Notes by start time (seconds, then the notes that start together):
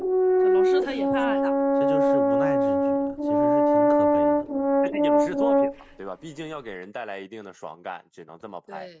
0.00 F#4
0.87 C#4
3.17 D4
4.48 C#4
4.92 D4
5.31 C#4